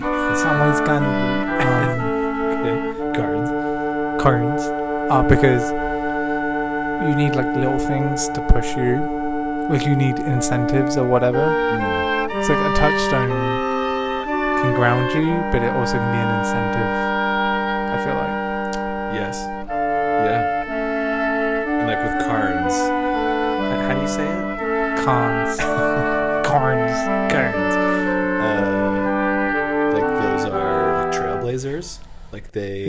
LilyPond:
<<
  \new Staff \with { instrumentName = "flute" } { \time 4/4 \tempo 4 = 61 d''4 e''2 fis''4~ | fis''1~ | fis''2.~ fis''8 g''8~ | g''8 ais''4 a''2 g''8~ |
g''1 | f''4 e''4 fis''2 | e''2 d''4 e''4 | d''8 c''8 b'4 a'4 g'4 | }
  \new Staff \with { instrumentName = "oboe" } { \time 4/4 fis'4 b'8 g'8 a'2~ | a'1~ | a'2.~ a'8 ais'8 | c''8 d''4 dis''4 d''8 c''8 ais'8~ |
ais'1 | a'2. b'4~ | b'4 a'8 g'8 fis'4 a'4~ | a'4. g'4 fis'8 e'4 | }
  \new Staff \with { instrumentName = "clarinet" } { \time 4/4 d'2 cis'4 d'4~ | d'1~ | d'1~ | d'8 g'2 fis'4 d'8~ |
d'1~ | d'4 cis'4 d'2~ | d'4 cis'4 a4 c'4 | d'2~ d'8 c'8 b4 | }
  \new Staff \with { instrumentName = "bassoon" } { \time 4/4 b8 a8 g8 e8 a4 d4~ | d1~ | d2~ d8 d'4 ais8 | a8 g4 c'4 d'4 g8~ |
g1 | d4 a4 d'8 cis'8 b8 a8 | g4 a4 d4 a8 g8 | fis4 g4 d4 e4 | }
>>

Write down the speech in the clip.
Samwise Gamgee um okay. Carns carns uh because you need like little things to push you. Like you need incentives or whatever. Mm. It's like a touchstone can ground you, but it also can be an incentive. I feel like yes yeah and like with carns how, how do you say it cons, carns. carns uh like those are like trailblazers like they.